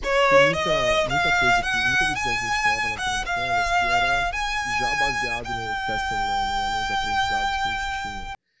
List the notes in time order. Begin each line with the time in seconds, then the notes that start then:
0.03 C#5
0.53 D#5
1.09 F5
1.62 F#5
2.15 G#5
2.97 F#5
3.25 F5
4.32 G#5
5.44 G5